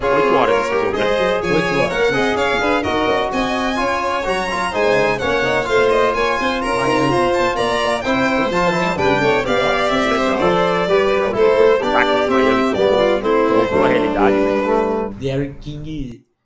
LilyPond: <<
  \new Staff \with { instrumentName = "violin" } { \time 4/4 \tempo 4 = 127 cis''2 dis''4 gis''4 | fis''4 f''4 dis''4 gis''4~ | gis''4 ais''4 gis''4 fis''4 | f''8 dis''8 gis''4 ais''4. a''8 |
ais''4 g''4 a''4 g''4 | f''4 e''4 d''2 | c''4 d''4 e''4 d''4 | c''2 b'2 | }
  \new Staff \with { instrumentName = "violin" } { \time 4/4 gis'4 ais'4 c''4 cis''4~ | cis''8 dis''8 cis''8 b'8 ais'4 dis''4 | cis''2 c''4 cis''4 | c''4 cis''8 c''8 ais'4 c''4 |
d''4 c''2 b'8 cis''8 | d''4. c''4. b'4 | a'4 g'2~ g'8 f'8 | e'4 d'2. | }
  \new Staff \with { instrumentName = "trombone" } { \time 4/4 f'4. g'8 gis'2 | ais'8 gis'4. fis'2 | f'4 fis'8 f'8 dis'4 cis'8 dis'8 | f'1~ |
f'4 e'4 f'8 e'8 d'4 | g'2 a'4 g'4 | e'4 d'4 c'4 b4 | c'4 a4 g4 a4 | }
  \new Staff \with { instrumentName = "tuba" } { \time 4/4 cis'8 c'8 ais4 gis8 fis8 f4 | ais8 c'8 cis'8 d'8 dis'8 cis'8 c'4 | cis'4 fis4 gis4 ais4 | a4 ais8 c'8 cis'8 dis'8 f'4 |
ais4 c'4 f4 g8 a8 | b4 c'4 f4 g4 | a4 b4 c'4 g4 | a4 fis4 g2 | }
>>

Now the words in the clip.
Oito horas esse jogo, né? Oito horas, isso, desculpa. Oito uhum. horas. Uhum. Oito horas. Aí temos também Miami enfrentando a Appalachian State. Também é um jogo legal de se assistir. Legal, legal. Depois do taco que Miami tomou, é. voltou à realidade, né? Derrick King